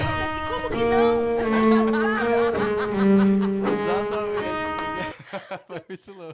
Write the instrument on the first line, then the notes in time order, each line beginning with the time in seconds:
double bass
0.00 D#4
0.73 A#3
1.44 A3
2.18 A#3
2.56 G#3
2.92 G3
3.68 G#3
4.40 D#4